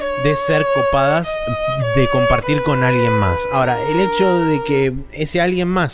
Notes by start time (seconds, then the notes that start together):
0.00 C#5
1.23 D#5
1.81 C#5
2.42 B4
3.64 A#4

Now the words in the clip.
de ser copadas de compartir con alguien más. Ahora, el hecho de que ese alguien más